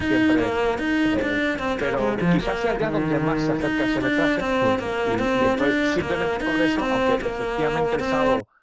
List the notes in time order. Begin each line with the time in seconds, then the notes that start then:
0.00 D#4
0.39 A#3
0.78 D#4
1.21 D4
1.58 C4
1.80 A#3
1.97 G#3
2.20 F3
2.40 A#3
2.80 D#3
3.61 D#4
4.01 D4
4.40 C4
4.79 A#3
5.19 C4
5.58 D4
6.01 A#3
6.40 D#4
6.79 C4
7.21 A#3
7.99 C4